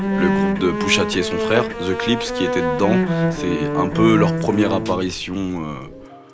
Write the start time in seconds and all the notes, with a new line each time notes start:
0.00 G3
0.57 G#3
1.15 A3
1.71 A#3
2.26 B3
2.82 F#3
3.07 E3
3.36 D3
3.92 E3
4.45 A2